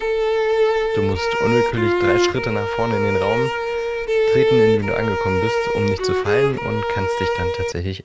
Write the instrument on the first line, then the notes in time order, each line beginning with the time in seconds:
violin
0.00 A4
1.15 A#4
1.76 F4
2.34 A#4
4.06 A4
4.82 A#4
5.98 F#4
6.25 G#4
6.56 A#4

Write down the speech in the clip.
Du musst unwillkürlich drei Schritte nach vorne in den Raum treten, in dem du angekommen bist, um nicht zu fallen und kannst dich dann tatsächlich